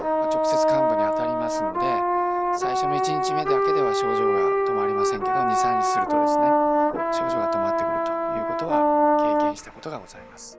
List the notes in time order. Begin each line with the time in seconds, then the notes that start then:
0.00 D#4
1.74 F4
2.60 F#4
3.45 G4
5.20 F#4
6.07 D4
6.94 E4
8.68 D4